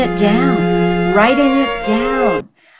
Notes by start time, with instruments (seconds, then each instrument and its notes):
0.00 cello F3, viola F4, violin G#4 F5
1.21 cello A#3, viola A#4, violin C#5
1.81 viola G#4, violin C5